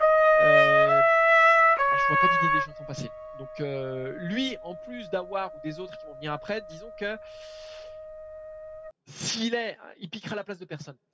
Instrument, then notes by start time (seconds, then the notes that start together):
trumpet
0.00 D#5
0.87 E5
1.77 C#5
2.66 D#5